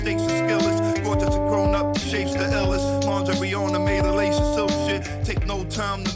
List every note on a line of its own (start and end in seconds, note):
0.00 1.00 E4
1.00 2.01 D4
2.03 3.54 C#4
3.54 5.05 D4